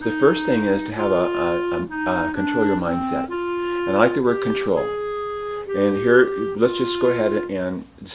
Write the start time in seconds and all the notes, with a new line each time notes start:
0.00 D#4
0.95 F4
1.87 D#4
2.34 D4
2.83 C4
3.28 F4
4.23 G4
4.73 G#4
5.65 G4
6.59 F4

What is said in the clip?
The first thing is to have a, a, a, a control your mindset, and I like the word control. And here, let's just go ahead and